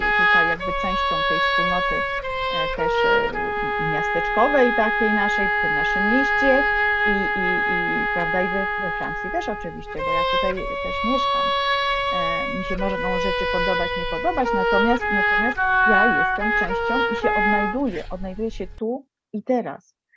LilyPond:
\new Staff \with { instrumentName = "oboe" } { \time 4/4 \tempo 4 = 108 gis'4 cis''2. | c''4 ais'4 gis'2~ | gis'1~ | gis'1~ |
gis'2 c''4 cis''4~ | cis''2. b'4~ | b'2 ais'4 gis'4 | fis'4. gis'8 ais'4 gis'4 | }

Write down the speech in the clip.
tutaj jakby częścią tej wspólnoty e, też e, i, i miasteczkowej takiej naszej, w tym naszym mieście i, i, i prawda, i we, we Francji też oczywiście, bo ja tutaj też mieszkam. E, mi się mogą rzeczy podobać, nie podobać, natomiast, natomiast ja jestem częścią i się odnajduję, odnajduję się tu i teraz.